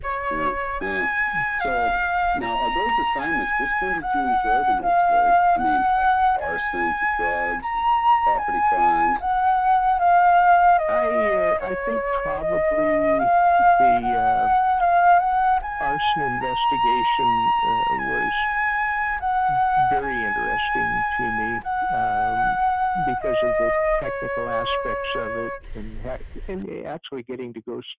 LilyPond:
\new Staff \with { instrumentName = "flute" } { \time 4/4 \tempo 4 = 75 cis''4 gis''4 f''4 ais''4 | gis''4 fis''4 f''4 fis''4 | gis''4. ais''4 gis''4 fis''8~ | fis''8 f''4 dis''4 cis''4 dis''8~ |
dis''8 f''4 fis''4 f''8 fis''8 gis''8~ | gis''8 ais''2 gis''4. | fis''4 gis''2 fis''4~ | fis''4 dis''4 cis''2 | }